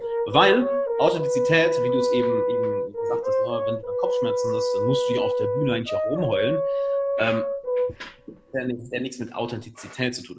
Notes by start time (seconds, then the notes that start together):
0.00 A#4
0.30 B4
0.59 C#5
0.87 A#4
1.15 B4
2.94 A#4
3.22 C5
3.48 C#5
3.83 B4
5.86 D#5
6.15 C#5
7.64 B4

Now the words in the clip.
Weil Authentizität, wie du es eben, eben gesagt hast, wenn du dann Kopfschmerzen hast, dann musst du ja auf der Bühne eigentlich auch rumheulen. Ähm, der, der nichts mit Authentizität zu tun.